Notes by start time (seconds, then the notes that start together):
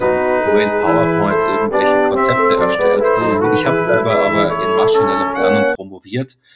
0.00 B3 D#4 F#4 B4
0.43 G#3 G#4
0.83 E3 E4
1.28 A3 A4 C5
1.70 B3 D4 G4 D5
2.13 C4 E5
2.36 A3 C5
2.56 F#3 A4 D5
2.77 G#3 B3 B4
2.99 A3 E4 C5
3.20 F#3 D#4 A4
3.31 E4
3.41 D#3 F#4 B4
3.63 E3 E4 G#4
3.85 F#3 A4
4.04 G#3 B4 E5
4.27 E3 G#4
4.47 A3 A4 C#5
4.93 C#4 A4
5.34 A#3 C#5 F#5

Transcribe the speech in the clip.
dann nur in PowerPoint irgendwelche Konzepte erstellt. Mhm. Ich habe selber aber in maschinellem Lernen promoviert